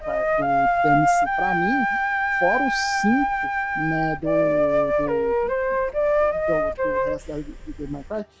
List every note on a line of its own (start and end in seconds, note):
0.00 0.41 D#5
0.41 1.25 F5
1.25 4.21 G5
4.23 5.07 D5
5.07 5.48 A#4
5.48 5.90 C5
5.93 6.31 D5
6.31 6.74 D#5
6.77 7.19 C5